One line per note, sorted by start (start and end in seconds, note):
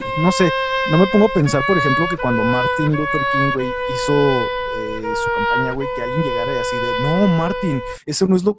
0.00 1.43 C5
1.44 2.17 C#5
2.18 2.90 B4
2.92 3.58 C#5
3.58 5.02 B4
5.02 5.75 A#4
5.79 7.96 B4